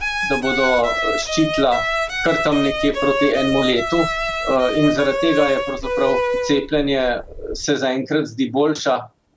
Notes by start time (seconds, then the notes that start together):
0.00 G#5
0.41 F#5
0.83 E5
1.26 D#5
1.71 E5
2.09 F#5
2.28 E5
2.51 D#5
2.93 C#5
3.33 D#5
3.75 E5
4.59 D#5
4.97 C#5
5.82 B4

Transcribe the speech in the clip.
da bodo ščitila kar tam nekje proti enemu letu. In zaradi tega je pravzaprav cepljenje se zaenkrat zdi boljša